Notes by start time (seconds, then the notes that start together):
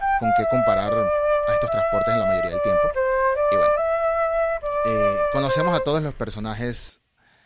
0.00 G5
0.21 F5
0.41 E5
0.84 D5
1.66 E5
2.51 D5
2.94 C5
3.35 D5
3.76 E5
4.61 D5
5.46 C5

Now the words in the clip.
con que comparar a estos transportes en la mayoría del tiempo. Y bueno, eh, conocemos a todos los personajes